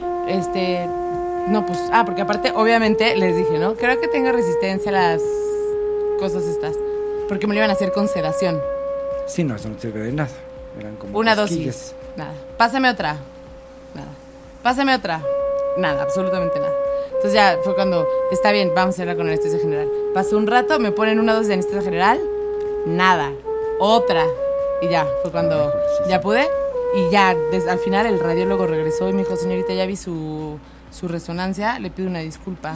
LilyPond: \new Staff \with { instrumentName = "horn" } { \time 4/4 \tempo 4 = 64 f'2. a'4 | ais'4 gis'2. | cis''2 c''2~ | c''1~ |
c''16 cis''2 c''4.~ c''16~ | c''16 gis'2.~ gis'8.~ | gis'4 a'8 b'8 cis''4 d''4 | cis''8 b'8 ais'2. | }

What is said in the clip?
este, no, pues, ah, porque aparte, obviamente, les dije, ¿no? Creo que tenga resistencia a las cosas estas. Porque me lo iban a hacer con sedación. Sí, no, eso no sirve de nada. Eran como Una dosis. Nada. Pásame otra. Nada. Pásame otra. Nada, absolutamente nada. Entonces ya fue cuando, está bien, vamos a hacerla con anestesia general. Pasó un rato, me ponen una dosis de anestesia general. Nada. Otra. Y ya, fue cuando Ah, sí, ya sí. pude. Y ya, des- al final el radiólogo regresó y me dijo, señorita, ya vi su, su resonancia, le pido una disculpa.